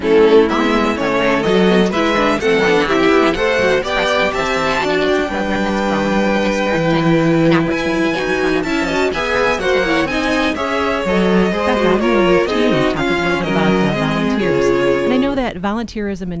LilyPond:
<<
  \new Staff \with { instrumentName = "violin" } { \time 4/4 \tempo 4 = 125 a'4 e''4 cis''4 dis''4 | e''4 fis''4 e''4 fis''4 | g''4 a''4. g''4.~ | g''1 |
gis''2 a''4 gis''4 | fis''4 gis''4 e''4 dis''4~ | dis''4 cis''4 dis''4 f''4 | dis''2 cis''2 | }
  \new Staff \with { instrumentName = "violin" } { \time 4/4 e'2~ e'8 a'4. | b'4 a'4 g'4 c''4 | d''4 e''4 d''4 b'4~ | b'1~ |
b'2 e''8 dis''8 e''4 | c''8 cis''8 dis''4 cis''2 | c''4 ais'4 gis'8 fis'8 f'4 | ais'4 gis'2. | }
  \new Staff \with { instrumentName = "viola" } { \time 4/4 cis'4 b4 cis'4 fis'4 | e'8 d'8 c'8 d'8 e'4 a'8 fis'8 | g'2 fis'4 d'4~ | d'2 e'2~ |
e'4 fis'4 e'8 fis'8 gis'4 | fis'8 e'8 dis'4 gis'4 a'4 | gis'8 fis'8 f'4 dis'4 cis'4~ | cis'4 c'4 f'2 | }
  \new Staff \with { instrumentName = "cello" } { \time 4/4 a4 gis4 a4 fis4 | gis4 a8 b8 c'8 b8 a4 | b4 c'4 d'4 g4~ | g2 e2 |
e'4 dis'4 cis'4 b4 | ais4 c'4 cis'4 fis4 | gis4 ais4 c'4 cis'4 | fis4 gis4 cis2 | }
>>